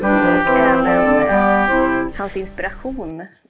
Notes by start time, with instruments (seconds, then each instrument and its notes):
0.00 bassoon G3, clarinet D4, oboe G4, flute B4
0.21 bassoon F3
0.43 bassoon E3, clarinet C4, flute C5
0.83 bassoon F3, oboe A4, flute D5
1.04 bassoon D3
1.26 bassoon G3, clarinet B3, oboe G4
1.66 bassoon C3, clarinet E4, flute C5